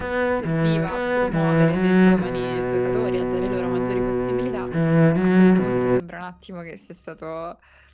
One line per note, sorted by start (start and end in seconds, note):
0.00 0.43 B3
0.44 0.87 E3
0.88 1.32 B3
1.32 1.74 E3
1.74 2.18 F#3
2.19 4.71 B2
4.73 5.15 E3
5.15 5.59 F#3
5.59 6.00 B2